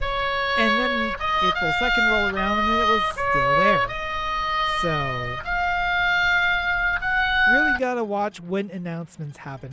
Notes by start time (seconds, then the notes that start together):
0.00 C#5
1.19 D#5
1.54 F5
2.35 D#5
3.16 C#5
3.87 D#5
5.44 F5
7.01 F#5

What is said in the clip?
And then April 2nd rolled around and it was still there. So, really gotta watch when announcements happen.